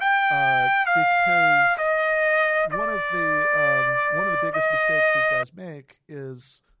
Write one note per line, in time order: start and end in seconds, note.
0.00 0.86 G5
0.86 1.77 F5
1.77 2.68 D#5
2.70 4.52 D5
4.52 5.43 D#5